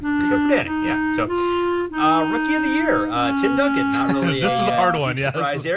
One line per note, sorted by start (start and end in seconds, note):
0.00 0.62 D4
0.64 1.26 D#4
1.26 1.88 F4
1.90 3.14 D#4
3.14 4.39 C#4
4.40 4.99 A#3